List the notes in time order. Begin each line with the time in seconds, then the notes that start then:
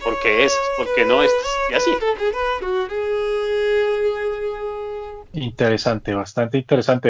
0.00 C#5
0.85 B4
1.42 C#5
1.72 B4
2.00 A4
2.18 G#4
2.32 B4
2.61 F#4
2.88 G#4